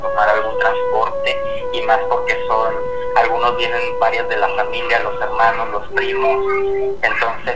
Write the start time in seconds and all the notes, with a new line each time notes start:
0.00 C#5
0.51 B4
1.08 C#5
1.59 B4
5.90 G4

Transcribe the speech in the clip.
tomar algún transporte y más porque son, algunos vienen varias de la familia, los hermanos, los primos, entonces